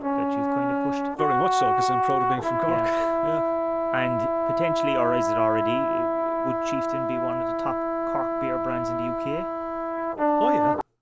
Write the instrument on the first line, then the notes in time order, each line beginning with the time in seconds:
trombone
0.00 C#4
1.18 F#4
2.41 E4
10.17 D4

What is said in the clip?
that you've kind of pushed? Very much so, because I'm proud of being from Cork. yeah. And potentially, or is it already? uh, Would Chieftain be one of the top Cork beer brands in the UK? Oh yeah.